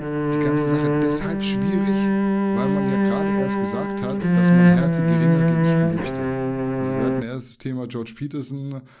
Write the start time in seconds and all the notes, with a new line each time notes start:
0.00 D3
1.20 G3
4.23 F3
4.77 E3
6.03 C3